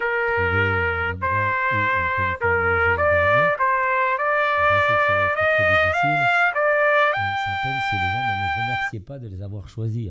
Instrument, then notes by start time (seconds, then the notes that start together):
trumpet
0.00 A#4
1.21 C5
2.40 A#4
2.97 D5
3.58 C5
4.17 D5
5.35 D#5
5.93 F5
6.54 D5
7.12 G5